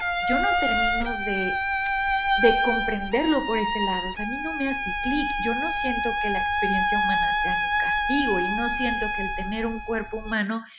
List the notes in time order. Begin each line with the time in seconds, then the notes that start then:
0.00 F5
1.05 G5
3.11 A#5
4.16 G#5